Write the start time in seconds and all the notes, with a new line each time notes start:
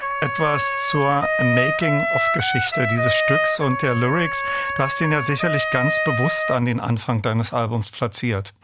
0.00 C#5
1.20 D#5
1.80 E5
2.38 F#5
2.71 E5
2.96 D#5
3.60 C#5
5.39 D#5